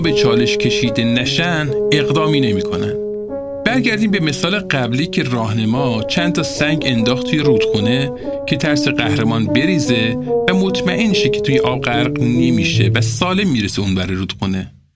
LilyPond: \new Staff \with { instrumentName = "tuba" } { \time 4/4 \tempo 4 = 146 gis2 cis'4 cis4 | gis1 | cis'4 cis4 fis2~ | fis2 b8 cis'8 d'8 cis'8 |
d'8 cis'8 b4 a4 b4 | cis'4 d'4 d4 d'4 | b4 ais4 b4 gis4 | a8 cis8 d4 e4 a,4 | }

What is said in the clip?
به چالش کشیده نشن اقدامی نمی‌کنن. برگردیم به مثال قبلی که راهنما چند تا سنگ انداخت توی رودخونه که ترس قهرمان بریزه و مطمئن شه که توی آب غرق نمیشه و سالم می‌رسه اون بر رودخونه.